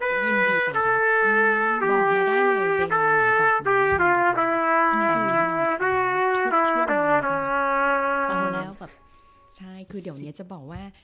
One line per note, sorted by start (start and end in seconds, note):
0.00 0.72 B4
0.74 1.81 A4
1.81 2.89 G4
2.90 3.62 A4
3.65 3.99 G4
3.99 4.35 F4
4.36 5.80 E4
5.80 6.51 F#4
6.51 6.87 E4
6.88 7.22 D4
7.22 8.67 C#4